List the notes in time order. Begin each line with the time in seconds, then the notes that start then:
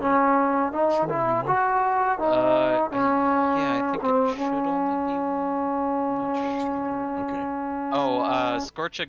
0.00 C#4
0.72 D#4
1.09 E4
1.47 F#4
2.19 D#4
2.90 C#4
4.01 C4
4.35 C#4